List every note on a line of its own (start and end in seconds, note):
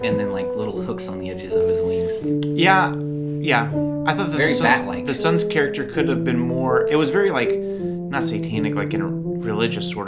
0.00 0.72 B3
0.74 1.48 F#3
1.49 2.21 A3
2.21 3.69 D3
3.71 4.45 D4
4.45 5.16 B3
5.16 5.90 G#3
5.95 6.67 E3
6.67 7.41 A3
7.42 7.78 G3
7.78 8.13 F3
8.13 8.51 E3
8.54 8.89 D3
8.89 9.24 E3
9.24 9.98 F3